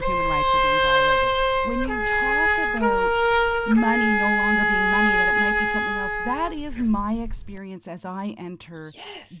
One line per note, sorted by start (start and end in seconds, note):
0.00 1.87 C5
1.87 2.80 G#4
2.80 3.74 A#4
3.76 6.57 G#4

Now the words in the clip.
human rights are being violated. When you talk about money no longer being money, that it might be something else. That is my experience as I enter yes.